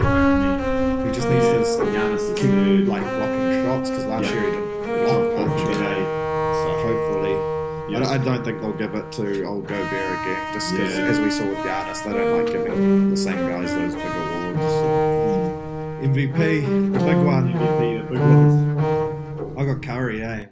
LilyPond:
\new Staff \with { instrumentName = "double bass" } { \time 4/4 \tempo 4 = 99 cis'4 c'4 ais4 gis4 | g4 c'2 gis4 | ais4 dis2.~ | dis1 |
dis'2 d'4 dis'4 | ais4 g4 c'8 d'8 dis'4 | dis2. gis8 g8 | f4 dis4 d4 dis4 | }